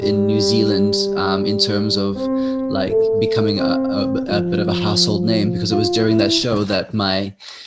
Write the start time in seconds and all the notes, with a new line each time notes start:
0.00 G3
2.14 C4
2.88 A3
3.55 C4
4.28 F3
5.71 F4
6.06 E4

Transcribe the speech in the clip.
in New Zealand um, in terms of like becoming a, a, a, bit of a household name because it was during that show that my